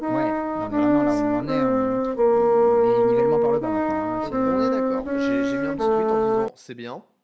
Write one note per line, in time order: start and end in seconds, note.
0.00 0.70 D#4
0.70 1.43 D4
1.46 2.16 C4
2.16 3.60 A#3
3.60 4.30 D#4
4.30 5.02 C4
5.04 5.77 C#4
5.78 6.48 A3